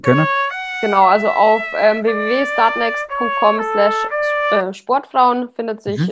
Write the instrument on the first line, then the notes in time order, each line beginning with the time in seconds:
trumpet
0.03 C#5
0.50 F#5
1.01 E5
2.06 D5
3.09 C#5
3.58 A4
4.10 D5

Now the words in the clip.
können? Genau, also auf ähm, www.startnext.com slash äh, Sportfrauen findet sich mhm.